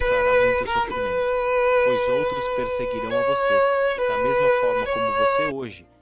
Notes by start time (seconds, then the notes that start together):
0.00 B4
0.66 A#4
0.90 B4
3.10 C#5
3.98 B4
4.85 C#5